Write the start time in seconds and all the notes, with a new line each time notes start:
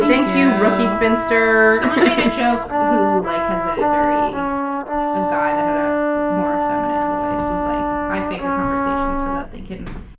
0.00 E4
2.69 D4
3.23 E4
3.80 D4
4.32 C#4
4.86 D4
8.38 C#4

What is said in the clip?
Thank Thank, you. you. rookie spinster. Someone made a joke who like has a very a guy that had a more effeminate voice was like, "I fake a conversation so that they can